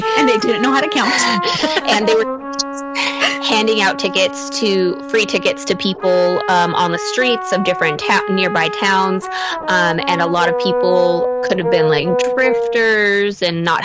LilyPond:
\new Staff \with { instrumentName = "trombone" } { \time 4/4 \tempo 4 = 150 a'4 gis'4. fis'8 f'4 | dis'8 cis'8 dis'8 c'8 cis'2~ | cis'1~ | cis'2. gis'4~ |
gis'2 fis'2 | gis'2. fis'8. e'16 | dis'4 cis'4 b2~ | b4 ais4 b4 ais4 | }